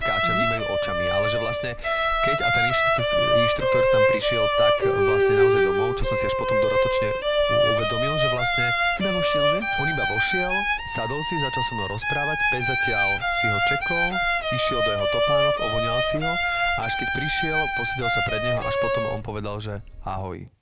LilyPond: \new Staff \with { instrumentName = "violin" } { \time 4/4 \tempo 4 = 100 e''4 d''2 e''4 | f''8 e''8 d''4 c''4 d''4 | g'2 c''2 | d''4 dis''4 f''4 d''4 |
g''4. gis''8 ais''2 | gis''4 g''4 f''4 g''8 f''8 | dis''4 d''4 dis''4 f''4 | g''2 f''8 dis''8 cis''4 | }